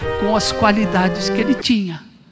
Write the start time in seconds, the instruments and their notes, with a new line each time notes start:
0.00 double bass D#4, cello G4, horn A#4, clarinet D#5
0.38 double bass C4, horn C5
0.79 double bass F3, cello G#4, clarinet D5
1.18 double bass G3, cello G4, horn B4
1.42 cello F4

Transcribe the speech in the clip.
com as qualidades que ele tinha: